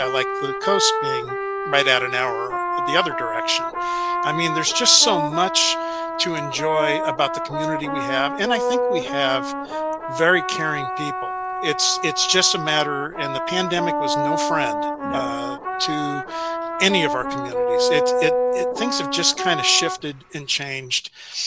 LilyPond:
\new Staff \with { instrumentName = "trombone" } { \time 4/4 \tempo 4 = 96 g'4 a'4 g'2 | f'4 e'4 f'4. e'8 | d'8 e'2 dis'4 e'8 | dis'8 cis'4 b4 cis'4 dis'8 |
e'8 fis'2.~ fis'8~ | fis'4 e'4 d'2 | cis'4 fis'4 e'4 d'8 cis'8 | b2 cis'4 fis'4 | }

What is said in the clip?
I like the coast being right at an hour the other direction. I mean, there's just so much to enjoy about the community we have, and I think we have very caring people. It's it's just a matter, and the pandemic was no friend no. Uh, to any of our communities. It, it it things have just kind of shifted and changed,